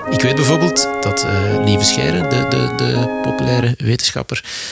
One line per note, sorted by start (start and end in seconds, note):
0.00 0.74 C4
0.00 0.72 D#4
0.00 3.64 G#4
0.00 0.76 D#5
0.74 1.47 C#4
0.74 1.48 F5
1.47 2.19 G#3
1.47 2.19 C4
1.47 2.20 F#5
2.19 2.91 C#4
2.19 2.92 C#4
2.19 2.56 F5
2.56 2.92 F#5
2.92 3.64 C4
2.92 3.64 D#4
2.92 3.64 G#5